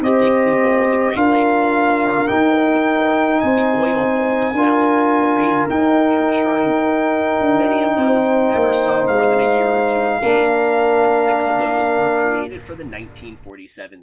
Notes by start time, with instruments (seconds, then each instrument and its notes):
0.00 tuba C4, trombone G4, horn C5, trumpet D#5
1.15 tuba D4, trombone F4, horn A#4, trumpet F5
2.27 trombone D#4, tuba D#4, trumpet G5
3.40 tuba C4, horn C5, trumpet G#5
4.52 tuba D4, trombone F4, horn A#4
5.69 tuba D#4, trombone D#4, trumpet G5
7.40 tuba D4
7.96 tuba C4, horn C5
8.54 tuba A#3
9.07 tuba G#3, trumpet F5
10.21 tuba A#3, trombone D4, horn A#4